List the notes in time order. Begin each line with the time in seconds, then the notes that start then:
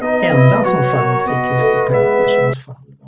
0.00 B3 D#4 B4 D#5
0.34 E4
0.63 F#3 F#4 C#5
0.95 A#4
1.24 B3 B4 D#5
1.59 A3
1.89 G#3 B3 E5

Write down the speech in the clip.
enda som fanns i Christer Petterssons fall.